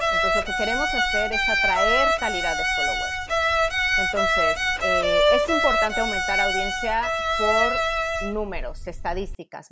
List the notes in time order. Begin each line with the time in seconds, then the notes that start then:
0.00 E5
0.46 F#5
1.31 G5
1.75 E5
2.18 F#5
3.29 E5
3.70 F#5
4.16 E5
4.56 F#5
4.81 E5
5.02 D5
5.48 E5
5.89 F#5
7.02 E5